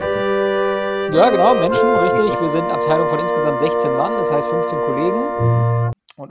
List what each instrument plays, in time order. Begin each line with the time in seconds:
0.00 tuba G3, trombone G4, horn B4, clarinet D5
1.11 tuba C4, horn C5, clarinet D#5
1.41 tuba A#3
1.69 tuba A3, trombone F4, clarinet F5
2.25 tuba A#3, horn A#4, clarinet D5
5.38 tuba A#2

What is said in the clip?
jetzt. Ne? Ja, genau, Menschen, richtig. Wir sind eine Abteilung von insgesamt 16 Mann, das heißt 15 Kollegen. Mhm. Und